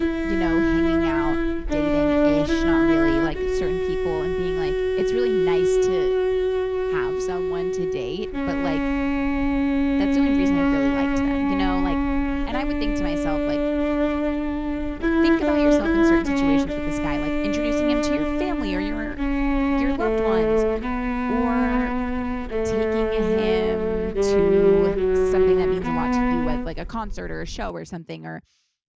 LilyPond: \new Staff \with { instrumentName = "viola" } { \time 4/4 \tempo 4 = 72 e'2 d'4 e'4 | fis'1~ | fis'2 cis'2~ | cis'2. d'4~ |
d'2 e'8 d'8 e'8 cis'8 | d'2. cis'4 | a4 b2 a4~ | a4 g4 fis4 b4 | }